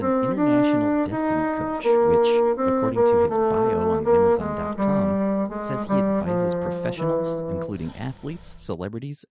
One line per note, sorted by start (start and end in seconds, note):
0.00 0.35 C4
0.35 1.08 D4
1.10 1.83 D#4
1.83 2.56 A#3
2.56 2.92 C4
2.94 3.29 A#3
3.29 4.02 A3
4.04 4.38 A#3
4.38 4.74 G#3
4.77 5.48 G3
5.48 5.85 G#3
5.87 6.24 G3
6.24 6.96 F3
6.96 7.69 E3